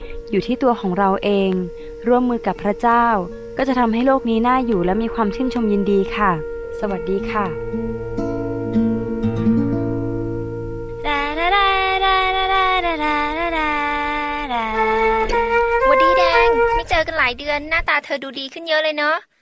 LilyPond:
\new Staff \with { instrumentName = "flute" } { \time 4/4 \tempo 4 = 114 ais'1~ | ais'1~ | ais'1~ | ais'1~ |
ais'1~ | ais'1~ | ais'1 | a'4 ais'4 c''4 ais'4 | }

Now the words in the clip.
อยู่ที่ตัวของเราเองร่วมมือกับพระเจ้าก็จะทำให้โลกนี้น่าอยู่และมีความชื่นชมยินดีค่ะสวัสดีค่ะดีแดง ไม่เจอกันหลายเดือนหน้าตาเธอดูดีขึ้นเยอะเลยเนาะ